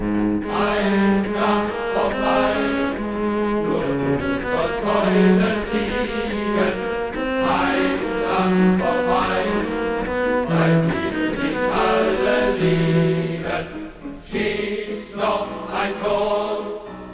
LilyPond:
\new Staff \with { instrumentName = "cello" } { \time 4/4 \tempo 4 = 143 gis,4 gis4 g4 gis4 | ais4 c'4 cis'4 gis4~ | gis4 cis4 cis'8 b8 ais8 gis8 | fis4 gis8 ais8 b8 ais8 gis4 |
ais4 c'4 cis'4 ais4 | fis4 b4 ais8 gis8 ais4 | b4 e4 e'8 dis'8 cis'8 b8 | a4 b4 e2 | }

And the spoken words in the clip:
Eintracht vom Main, nur du sollst heute siegen. Eintracht vom Main, weil wir dich alle lieben. Schieß noch ein Tor,